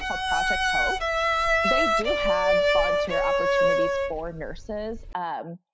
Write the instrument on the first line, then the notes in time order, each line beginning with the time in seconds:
violin
0.00 F#5
1.00 E5
2.04 D5
3.09 C#5